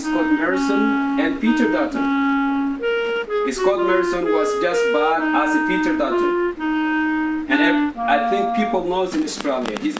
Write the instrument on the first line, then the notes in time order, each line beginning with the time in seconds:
clarinet
0.00 D#4
0.47 C#4
1.42 D#4
1.90 C#4
2.79 A#4
3.27 G#4
3.55 F#4
3.74 F4
4.22 G#4
4.70 A#4
5.15 D#4
6.07 F4
6.56 D#4
7.45 D4
7.94 A#3